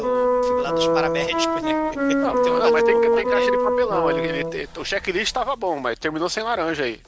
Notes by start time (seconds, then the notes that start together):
0.00 B3
0.65 E3
1.30 E4
1.61 D#4
1.94 C#4
2.30 B3
2.61 A#3
3.21 B3
3.89 E3